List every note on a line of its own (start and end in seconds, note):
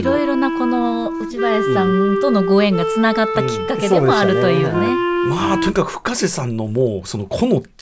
0.02 1.35 E4
1.35 2.69 G4
2.69 4.04 A4
4.05 4.70 G4
4.70 5.37 F4
5.37 5.71 E4